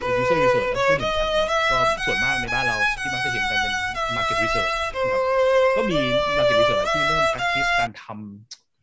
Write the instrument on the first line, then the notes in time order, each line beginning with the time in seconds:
violin
0.01 B4
0.74 C#5
0.99 D#5
1.48 E5
1.97 F#5
2.47 G#5
2.96 F#5
3.94 E5
4.93 C5
5.90 D5
6.85 E5
7.38 F5